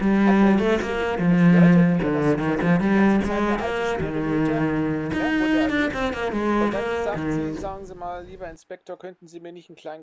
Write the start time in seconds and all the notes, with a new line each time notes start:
0.00 G3
0.59 A3
0.81 A#3
1.18 F3
2.02 D3
2.38 D#3
2.62 F3
2.80 G3
3.24 G#3
3.59 A#3
4.00 D#3
5.13 D#4
5.69 D4
5.93 C4
6.13 A#3
6.32 G#3
6.72 A#3
7.15 D#3